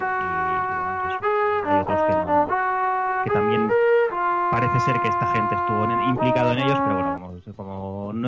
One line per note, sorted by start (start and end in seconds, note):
0.00 1.22 F#4
1.22 1.63 G#4
1.64 1.84 D4
1.88 2.26 D#4
2.26 2.47 D4
2.49 3.27 F#4
3.27 3.69 G#4
3.69 4.10 A#4
4.10 6.16 F4
6.18 6.57 D#4
6.57 7.18 C#4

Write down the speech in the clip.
y, y bueno, es eso. Hay otros que no, que también parece ser que esta gente estuvo en- implicado en ellos, pero bueno, como, como no